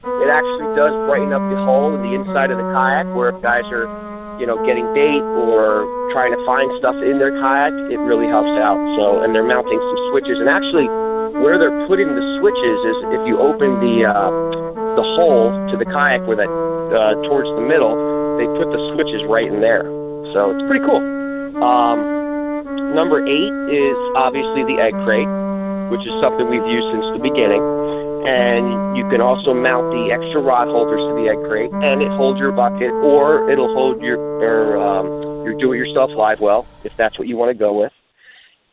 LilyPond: \new Staff \with { instrumentName = "bassoon" } { \time 4/4 \tempo 4 = 53 b8 a8 g4 fis4 gis4 | a4 b4 cis'4 d'4 | a8 b8 cis'8 a8 d'8 cis'8 b8 a8 | g8 e8 a8 g8 fis8 e8 d4~ |
d2 cis'4 d'4 | cis'4 b8 a8 g4 a4 | d4 g4 e4 d4 | g4 a4 d2 | }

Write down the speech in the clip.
it actually does brighten up the hull and the inside of the kayak. Where if guys are, you know, getting bait or trying to find stuff in their kayak, it really helps out. So, and they're mounting some switches, and actually, where they're putting the switches is if you open the uh, the hole to the kayak where that uh, towards the middle, they put the switches right in there. So it's pretty cool. Um, number eight is obviously the egg crate, which is something we've used since the beginning. And you can also mount the extra rod holders to the egg crate, and it holds your bucket, or it'll hold your or um, your do-it-yourself live well if that's what you want to go with.